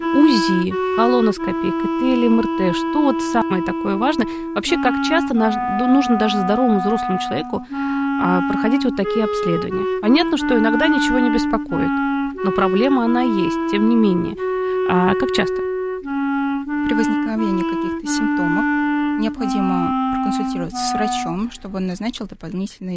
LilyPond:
\new Staff \with { instrumentName = "clarinet" } { \time 4/4 \tempo 4 = 90 e'4 fis'4 e'2~ | e'2. cis'4 | b2.~ b8 cis'8~ | cis'4. gis'4 fis'8 e'8 d'8~ |
d'4. cis'4 fis'4 e'8~ | e'4. fis'2~ fis'8 | cis'4 d'4 e'4 d'4~ | d'4 c'2 b4 | }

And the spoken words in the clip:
УЗИ, колоноскопия, КТ или МРТ, что вот самое такое важное? Вообще, как часто нужно даже здоровому взрослому человеку а, проходить вот такие обследования. Понятно, что иногда ничего не беспокоит, но проблема она есть, тем не менее. А как часто? При возникновении каких-то симптомов необходимо проконсультироваться с врачом, чтобы он назначил дополнительные